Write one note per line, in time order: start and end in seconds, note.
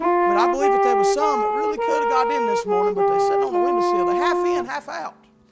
0.00 0.56 F4
0.58 1.16 G4
1.16 1.74 G#4
1.76 2.64 A#4
2.64 2.92 G#4
2.92 3.47 G4
3.47 4.64 F4